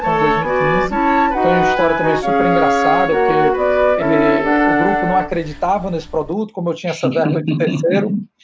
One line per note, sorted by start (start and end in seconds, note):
0.00 0.41 A3
0.00 0.45 A4
0.00 0.46 C#5
0.00 0.42 A5
0.41 0.85 B3
0.41 0.89 F#4
0.41 0.90 D5
0.41 0.86 G#5
0.90 1.34 C#4
0.90 1.33 E4
0.90 1.30 C#5
0.90 1.33 A5
1.30 1.78 D#4
1.30 1.76 F#4
1.30 2.18 B4
1.30 1.76 F#5
1.76 1.98 E4
1.76 2.00 E4
1.76 2.20 G#5
2.01 2.23 D#4
2.01 2.23 F#4
2.21 3.10 C#4
2.21 3.09 G#4
2.21 3.52 C#5
2.21 3.09 F5
3.09 3.54 A#3
3.09 3.97 F#4
3.09 3.56 F#5
3.52 3.97 B3
3.52 3.97 B4
3.52 3.99 D5
3.97 4.41 C#4
3.97 4.41 E4
3.97 5.33 A4
3.97 4.43 E5
4.41 5.29 D4
4.41 5.31 D4
4.41 5.31 F#5